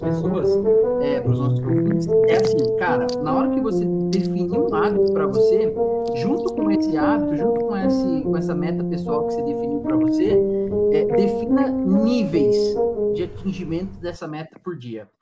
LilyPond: \new Staff \with { instrumentName = "tuba" } { \time 4/4 \tempo 4 = 146 e8 fis8 g8 a8 b4 b,4 | e4 a2 b4 | c'4 f2 ais8 gis8 | g4 a4 ais2 |
dis'4 d'4 ais4 c'4 | f2 ais2 | dis'4 g4 gis4 ais4 | c'4 cis'4 gis4 ais8 gis8 | }